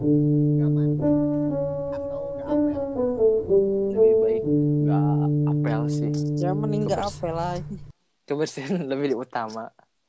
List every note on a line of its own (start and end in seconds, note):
0.00 0.98 D3
1.00 1.49 D4
1.49 2.47 C#4
2.48 2.73 D4
2.73 2.96 C#4
2.96 3.17 B3
3.17 3.42 A3
3.48 3.95 G3
3.95 4.43 A3
4.43 6.89 D3